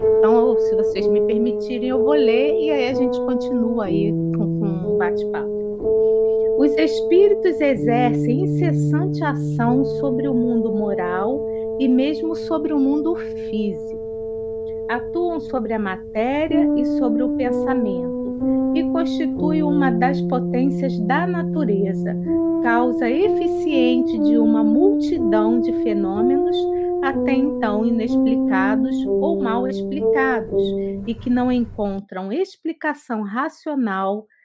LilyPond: \new Staff \with { instrumentName = "tuba" } { \time 4/4 \tempo 4 = 62 a4 gis4 a4 b4 | e4 gis4 a2 | d2 a2~ | a1~ |
a4 d'4 b4 c'4 | f2. e'4 | f'8 e'8 d'4 e'4 f'4 | b4 c'4 g4 a8 g8 | }